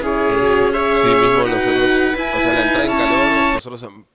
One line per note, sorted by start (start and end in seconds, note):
0.00 1.43 C#4
0.00 0.36 E4
0.00 0.73 G#4
0.00 0.72 C#5
0.38 0.73 F#4
0.72 1.44 G#4
0.72 1.44 C#5
0.72 1.44 E5
1.43 2.14 D#4
1.43 2.13 F#4
1.43 2.86 B4
1.43 2.17 F#5
2.13 3.56 E4
2.13 2.51 E4
2.13 2.88 G#5
2.53 2.86 D#4
2.86 3.57 C#4
2.86 3.58 C#5
2.86 3.59 A5